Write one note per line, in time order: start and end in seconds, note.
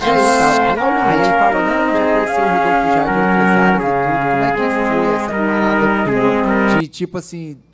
0.00 0.75 A3
0.00 0.75 C4
0.00 0.76 C5
0.00 0.77 F5
0.75 1.51 A#3
0.75 1.50 C#4
0.75 1.90 A#4
0.75 1.16 F#5
1.17 1.52 F5
1.50 2.27 C4
1.50 2.26 D#4
1.50 2.27 D#5
1.93 3.06 G#4
2.27 4.54 C#4
2.27 3.03 C#4
2.27 3.03 F5
3.03 3.79 F#3
3.03 3.79 A#4
3.03 3.79 F#5
3.79 4.54 C#3
3.79 5.31 G#4
3.79 4.57 F5
4.54 5.30 G#3
4.54 5.30 C4
4.54 6.80 D#5
5.30 6.06 G3
5.30 6.10 D#4
5.30 6.07 A#4
6.07 6.44 G#3
6.07 6.80 C4
6.07 6.45 G#4
6.44 6.80 G3
6.44 6.80 A#4